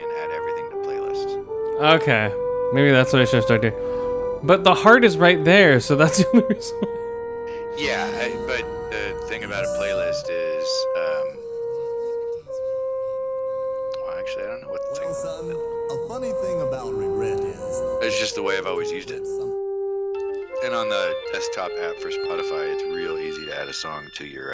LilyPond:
\new Staff \with { instrumentName = "horn" } { \time 4/4 \tempo 4 = 82 ais'4 g'4 a'4 b'4 | c''4 b'4 g'2 | c''4 ais'2.~ | ais'4 d''4 c''4. ais'8~ |
ais'4 c''2. | cis''4 ais'4 c''4 g'4 | c''4 ais'8 gis'8 g'2 | c''4 ais'8 gis'8 g'2 | }